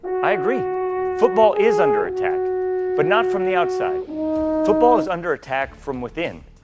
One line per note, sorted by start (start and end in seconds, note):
0.03 1.53 F#4
1.53 2.03 G#4
2.04 4.07 F#4
4.08 5.08 D#4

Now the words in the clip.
I agree. Football is under attack, but not from the outside. Football is under attack from within,